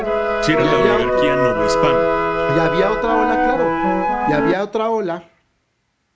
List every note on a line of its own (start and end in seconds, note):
0.00 0.50 G#3
0.00 0.52 G#4
0.00 0.55 B4
0.00 1.01 E5
0.50 1.00 A#3
0.50 1.54 F#4
0.50 1.04 C#5
1.00 1.51 B3
1.00 4.53 B4
1.00 1.52 D#5
1.52 3.04 E3
1.52 3.04 G#4
1.52 3.04 E5
3.04 3.54 B3
3.04 3.54 D#4
3.04 3.55 F#5
3.54 3.79 E3
3.54 4.04 E4
3.54 4.53 G#5
3.82 4.06 F#3
4.06 4.31 G#3
4.06 4.30 B3
4.30 4.53 A3
4.30 4.53 C#4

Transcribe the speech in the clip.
Si era Y la oligarquía novohispana, digamos. Y había otra ola, claro. Y había otra ola